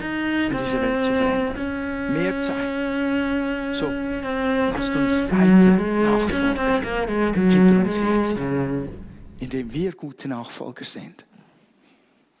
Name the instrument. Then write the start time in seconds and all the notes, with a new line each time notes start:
cello
0.00 D#4
0.52 C4
1.56 C#4
4.23 C4
4.76 C#4
5.31 F#3
5.77 G#3
6.31 C#4
6.56 C4
6.83 A#3
7.08 G#3
7.35 F#3
7.85 G#3
8.35 C#3